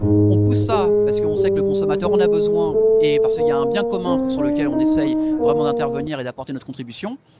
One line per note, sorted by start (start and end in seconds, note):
0.00 0.67 G#2
0.70 1.35 G#3
1.35 2.02 G3
2.02 2.70 G#3
2.72 3.37 A3
3.37 4.04 A#3
4.05 4.37 C4
4.37 4.70 D4
4.72 5.38 D#4
5.38 6.06 A#3